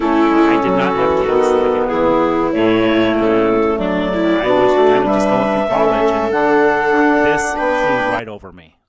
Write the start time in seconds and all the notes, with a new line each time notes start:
0.00 A3 C#4 E4 A4
0.30 G#3
0.62 F#3 F#4
0.95 E3
1.25 D#3 B3
1.87 E3 E4 G#4
2.50 A2 A3 C#5
3.18 C#3 A4
3.78 F#3 D4 D5
4.14 E4
4.42 B3 D4 F#4
4.76 A3
5.03 G3 B4 E5
5.67 A3 C#4 A4
6.30 D3 D4 F#5
6.92 D4
7.56 B3 B4 G5